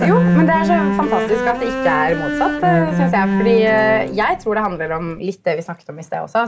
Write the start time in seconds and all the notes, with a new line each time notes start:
0.00 F3
0.51 G3
1.03 A3
1.29 B3
1.55 C4
2.09 D4
2.62 E3
2.89 F3
3.12 G3
3.64 C3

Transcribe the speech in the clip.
Jo, men det er så fantastisk at det ikke er motsatt, syns jeg. Fordi eh, jeg tror det handler om litt det vi snakket om i sted også,